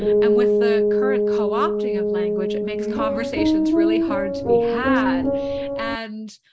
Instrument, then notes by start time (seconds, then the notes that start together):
tuba
0.00 G#3
2.96 C#4
3.36 D#4
3.71 E4
4.07 C#4
4.45 A#3
4.84 C4
5.23 C#4